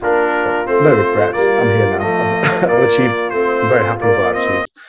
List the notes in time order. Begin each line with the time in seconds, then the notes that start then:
0.00 A#3 D4 F4 A#4
0.65 A3 C4 C5
1.32 G3 A#3 D5
1.99 F3 A3 D#5
2.64 A#3 D5
3.30 A3 C4 C5
3.99 A#3 D5
4.32 C4 D#5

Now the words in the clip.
But no regrets. I'm here now. I've I've achieved I'm very happy with what I've achieved